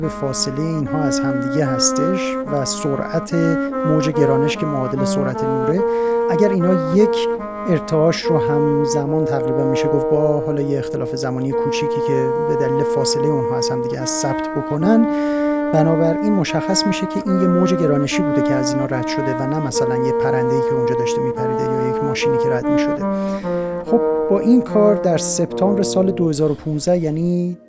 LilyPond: \new Staff \with { instrumentName = "bassoon" } { \time 4/4 \tempo 4 = 73 gis4 cis'4 c'4 gis4 | cis'8 c'8 ais8 gis8 g8 a8 ais4 | c'8 ais8 gis4 ais4 dis4~ | dis2 ais2~ |
ais4 dis'4 d'2 | dis'4 c'4 d'4 dis'4 | ais2 a4 ais8 d'8 | g8 f8 dis4 f4 ais,4 | }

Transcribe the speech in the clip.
به فاصله اینها از همدیگه هستش و سرعت موج گرانش که معادل سرعت نوره اگر اینا یک ارتعاش رو همزمان تقریبا میشه گفت با حالا یه اختلاف زمانی کوچیکی که به دلیل فاصله اونها از همدیگه از ثبت بکنن. بنابراین مشخص میشه که این یه موج گرانشی بوده که از اینا رد شده و نه مثلا یه پرنده که اونجا داشته میپریده یا یک ماشینی که رد می‌شده. خب با این کار در سپتامبر سال 2015 یعنی